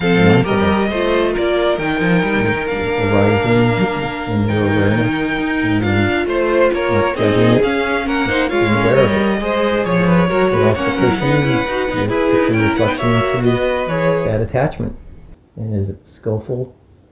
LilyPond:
<<
  \new Staff \with { instrumentName = "violin" } { \time 4/4 \tempo 4 = 134 f''4 dis''2 d''4 | g''2 f''2~ | f''2 g''2~ | g''4 f''4 c''4 cis''4 |
dis''4 f''4 fis''4 f''4 | dis''2 cis''2 | fis''2. b'4 | g''8 fis''16 g''16 e''4 dis''4 cis''4 | }
  \new Staff \with { instrumentName = "violin" } { \time 4/4 a'4 ais'4 c''4 ais'4~ | ais'1~ | ais'1~ | ais'2 c''4 ais'4 |
gis'2 ais'8 c''8 cis''4~ | cis''4 c''4 cis''8 b'8 ais'8 b'8 | cis''8 ais'8 b'2 gis'4 | ais'8 b'8 cis''4 b'2 | }
  \new Staff \with { instrumentName = "viola" } { \time 4/4 c'4 g'4 f'2 | dis'2 d'2~ | d'2 dis'2~ | dis'4 f'2. |
dis'4 cis'4. dis'8 f'8 cis'8 | ais'4 gis'2 fis'4 | cis'8. e'16 dis'8 e'8 fis'8 dis'8 e'4~ | e'8. dis'16 fis'2 gis'4 | }
  \new Staff \with { instrumentName = "cello" } { \time 4/4 f4 g4 a4 ais4 | dis8 f8 g8 dis8 ais2~ | ais2 dis2 | dis'4 d'4 a4 ais4 |
c'4 cis'4 ais4 gis4 | g4 gis4 f4 fis8 gis8 | ais8 fis8 b8 cis'8 dis'8 b8 e'8 dis'8 | cis'8 b8 ais4 b4 e4 | }
>>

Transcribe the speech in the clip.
mindfulness, your, the rising in your awareness and not judging it, just being aware of it. Being aware of it. Put off the cushion, you'll put some reflection to that attachment. And is it skillful